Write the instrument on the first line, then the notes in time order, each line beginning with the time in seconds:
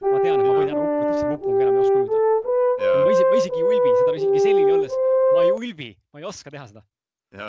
horn
0.01 G4
0.70 D4
1.41 G4
2.07 A4
2.44 B4
2.77 C5
3.49 B4
4.16 G4
4.88 C5